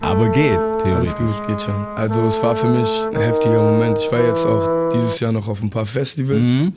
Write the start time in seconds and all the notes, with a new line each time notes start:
0.01 A3
1.04 G#3
2.08 A3
3.12 D#3
4.13 E3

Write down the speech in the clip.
Aber geht, theoretisch. Alles gut, geht schon. Also es war für mich ein heftiger Moment. Ich war jetzt auch dieses Jahr noch auf ein paar Festivals Mhm.